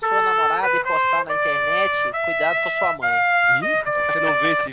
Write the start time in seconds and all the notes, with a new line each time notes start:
0.02 A4
0.62 B4
0.84 C5
1.28 D5
2.12 E5
3.01 F5
3.61 D#5
3.85 D5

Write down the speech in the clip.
sua namorada e postar na internet, cuidado com sua mãe. Hum? Você não vê esse